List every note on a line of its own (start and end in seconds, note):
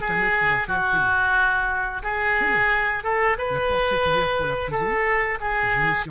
0.00 0.67 G#4
0.67 2.02 F#4
2.03 3.03 G#4
3.03 3.37 A4
3.38 4.71 B4
4.71 5.38 A4
5.40 6.06 G#4